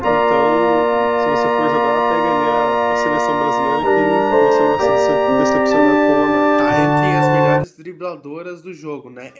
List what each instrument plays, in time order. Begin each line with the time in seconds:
0.00 tuba A#3, trombone F4, horn D5, trumpet A#5
3.82 tuba G3, trombone D4, horn A#4
4.30 tuba A3, horn C5
4.78 tuba A#3, trombone G4, horn D5
5.27 tuba C4
5.70 tuba D4, trumpet A5
6.66 tuba D3, trombone F#4
7.19 horn C5